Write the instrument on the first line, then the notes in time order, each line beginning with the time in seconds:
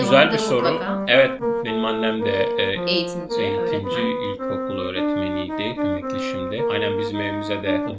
bassoon
0.00 G3
0.27 A3
0.56 B3
0.84 G3
1.09 C4
1.40 A#3
1.64 A3
2.18 A#3
2.74 F3
3.28 A#3
3.82 B3
4.37 C4
4.95 D4
5.47 D#4
5.75 D4
6.00 C4
6.57 A#3
7.11 D#4
7.64 D4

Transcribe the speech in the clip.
güzel bir soru. mutlaka. Evet benim annem de e, Eğitimci, eğitimci, öğretmen. ilkokul öğretmeniydi. Emekli şimdi. Aynen bizim evimize de o